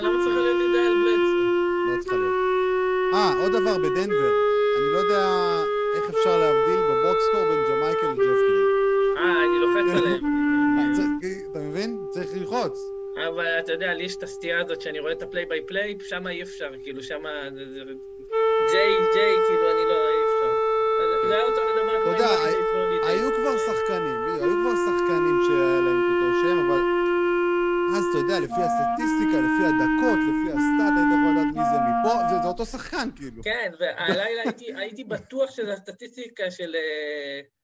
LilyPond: \new Staff \with { instrumentName = "clarinet" } { \time 4/4 \tempo 4 = 59 f'2 fis'2 | gis'2 a'2 | g'4 f'4 d'4 g'4~ | g'1~ |
g'2 a'2~ | a'1 | f'1 | ais8 dis'4. d'4 ais4 | }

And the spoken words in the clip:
למה צריכה כן. להיות לי דעה על בלדסו? לא צריכה להיות. אה, עוד דבר בדנבר. אני לא יודע איך אפשר להבדיל ב box score בין ג'מייקל לג'ף גרין. אה, אני לוחץ כאילו- עליהם. אני- אה, צ- אתה מבין? צריך ללחוץ. אבל אתה יודע, לי יש את הסטייה הזאת שאני רואה את ה play by play, שם אי אפשר, כאילו, שם ג'יי, ג'יי, כאילו, אני לא, אי אפשר. כן. זה היה אותו דבר כמו עם הולידיי והולידיי. היו כבר אה, שחקנים, בדיוק, היו כבר שחקנים שהיה להם את אותו שם, אבל אז אתה יודע, לפי הסטטיסטיקה, לפי הדקות, לפי ה stat, היית יכול לדעת מי זה מפה, זה, זה אותו שחקן, כאילו. כן, והלילה הייתי, הייתי בטוח שזה הסטטיסטיקה של, אה,